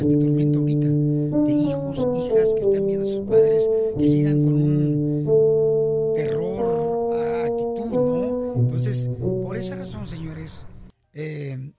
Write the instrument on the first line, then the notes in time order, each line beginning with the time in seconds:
tuba
0.00 D3
1.32 D4
1.63 C#4
1.97 B3
2.29 A3
2.61 G3
3.29 A3
3.96 D3
5.25 A3
6.57 A#3
7.92 B3
8.55 B2
9.23 F#3